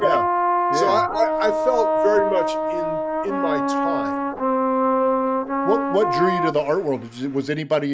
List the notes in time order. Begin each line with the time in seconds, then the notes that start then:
0.00 F4
1.12 D#4
3.27 C#4
4.38 C4
5.46 C#4
6.00 F4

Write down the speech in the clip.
yeah. yeah. So I, I felt very much in in my time what what drew you to the art world? You, was anybody